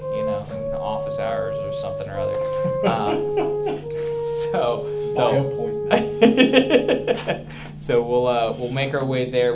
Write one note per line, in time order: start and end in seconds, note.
0.00 0.42 C5
0.47 2.12 C#5
2.12 2.94 C5
2.94 3.78 G#4
3.81 4.66 A#4
4.67 7.21 G#4